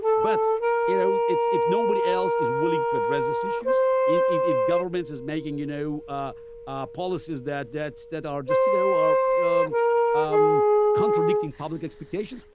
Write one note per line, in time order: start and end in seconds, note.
0.00 0.59 A4
0.59 3.62 A#4
3.64 4.85 C5
4.85 8.47 A#4
8.47 9.68 C5
9.70 10.28 A#4
10.28 11.49 G#4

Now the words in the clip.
But you know it's if nobody else is willing to address these issues in, if, if governments is making you know uh, uh, policies that that that are just you know are um, um, contradicting public expectations.